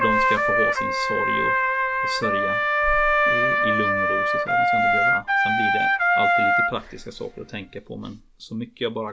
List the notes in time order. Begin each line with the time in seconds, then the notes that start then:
0.00 C5
0.36 D5
0.75 C5
2.22 D5
4.47 F5
5.27 G5
5.99 F5